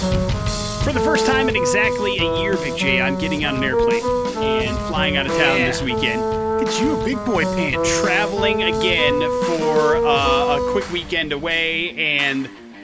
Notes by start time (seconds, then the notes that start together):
0.00 F#3
0.31 G#3
0.92 A3
1.53 B3
2.17 E3
2.79 F#3
3.41 G#3
3.70 A#3
4.00 B3
4.34 A3
4.64 G#3
4.94 F#3
5.25 E3
5.87 A3
7.10 G#3
7.39 F#3
7.71 E3
8.34 A3
8.95 B3
9.59 A#3
10.22 B3